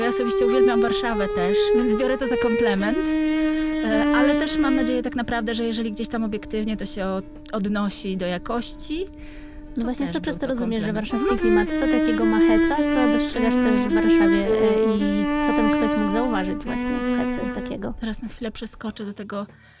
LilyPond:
\new Staff \with { instrumentName = "viola" } { \time 4/4 \tempo 4 = 108 g'2 gis'2 | ais'4 dis'2 d'4 | dis'4 d'2.~ | d'1~ |
d'1 | g'8 f'8 dis'4 e'4 d'4 | b4 e'4 a4 d'4~ | d'2 b2 | }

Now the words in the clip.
Ja osobiście uwielbiam Warszawę też, więc biorę to za komplement. E, Ale też mam nadzieję tak naprawdę, że jeżeli gdzieś tam obiektywnie to się od- odnosi do jakości. No właśnie, co przez to rozumiesz, że warszawski klimat? Co takiego ma heca? Co dostrzegasz też w Warszawie e, i co ten ktoś mógł zauważyć właśnie w hecy takiego? Teraz na chwilę przeskoczę do tego